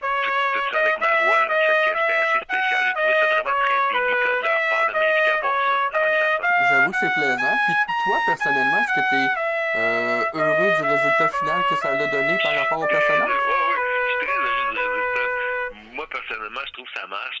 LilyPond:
\new Staff \with { instrumentName = "trumpet" } { \time 4/4 \tempo 4 = 122 cis''4. dis''8 e''4 dis''4 | e''4 fis''4 dis''4 cis''4 | b'4 e''4 dis''4 cis''4 | dis''4 f''4 fis''4 gis''4 |
ais''4 gis''4 fis''4 e''4~ | e''4 dis''4 e''4 cis''4 | e''2 d''4 cis''4 | b'4 cis''4 b'2 | }